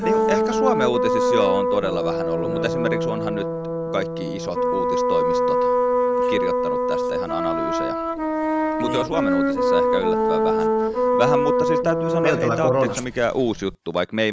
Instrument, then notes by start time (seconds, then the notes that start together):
bassoon
0.00 A3
0.90 B3
1.80 E3
4.52 B3
7.26 E4
8.17 D#4
9.11 C#4
9.54 B3
10.00 A3
10.93 B3
11.82 E3